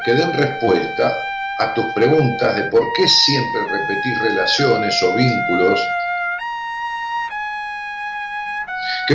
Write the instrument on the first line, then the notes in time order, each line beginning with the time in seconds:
trumpet
0.00 G5
2.80 A#5
3.67 G#5
4.57 F5
6.38 A#5
7.30 G#5
8.67 F#5